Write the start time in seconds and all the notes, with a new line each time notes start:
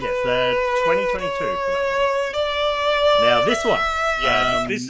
0.00 B4
1.19 C#5
2.33 D5
3.49 E5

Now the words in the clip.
yes, uh, 2022 for that one. Now this one, Yeah, Um, this